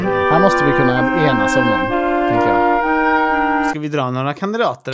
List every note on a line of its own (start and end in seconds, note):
0.00 0.94 B3
0.00 0.46 G4
0.00 0.94 D5
0.00 1.89 G5
0.46 0.91 F4
0.91 1.87 C4
0.91 1.85 D#4
0.91 2.34 C5
1.87 2.80 D4
1.87 2.80 F4
1.87 2.81 F5
2.34 3.73 A#4
2.80 3.27 D#4
2.80 3.73 D#4
2.80 3.73 G5
3.29 3.73 D4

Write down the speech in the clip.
Mm. Här måste vi kunna enas om någon, tänker jag. Ska vi dra några kandidater?